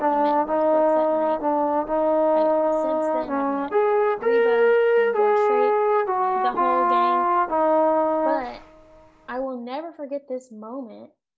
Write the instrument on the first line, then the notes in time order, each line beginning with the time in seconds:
trombone
0.00 D4
0.47 D#4
1.40 D4
1.87 D#4
3.26 C#4
3.71 G#4
4.22 A#4
5.13 G#4
6.06 F#4
6.56 F4
7.49 D#4